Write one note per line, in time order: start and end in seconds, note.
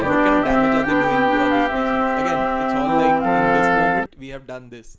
0.00 0.43 B3
0.00 0.45 D4
0.00 3.21 G4
0.00 0.42 D5
0.42 0.84 C4
0.42 0.83 E5
0.83 1.70 B3
0.83 1.05 D4
0.83 1.46 G5
1.08 1.27 C4
1.27 1.68 D4
1.50 1.68 F5
1.68 2.84 C4
1.68 4.06 C4
1.68 2.81 E5
2.82 3.23 E3
2.82 3.20 G5
3.20 4.06 F3
3.20 4.06 A4
3.20 4.03 F5